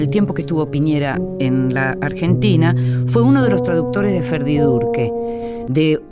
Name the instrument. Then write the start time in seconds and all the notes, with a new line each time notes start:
tuba
0.00 C#3
1.13 F#3
2.27 B2
3.42 B3
4.55 A#3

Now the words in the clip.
el tiempo que estuvo Piñera en la Argentina, fue uno de los traductores de Ferdidurque, de